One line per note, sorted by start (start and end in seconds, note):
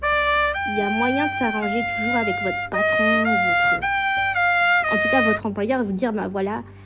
0.01 0.54 D5
0.54 1.61 G5
1.61 2.70 F5
2.72 3.25 D#5
3.25 3.79 F5
3.81 4.34 G5
4.34 4.83 F5
4.83 5.37 D#5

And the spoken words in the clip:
il y a moyen de s'arranger toujours avec votre patron, votre... En tout cas, votre employeur, vous dire, bah voilà,